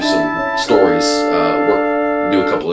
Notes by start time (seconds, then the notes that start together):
0.00 D4 E4 E5 A5
0.35 C#4
0.66 D4 A4 D5 F5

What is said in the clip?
some stories, uh, work, do a couple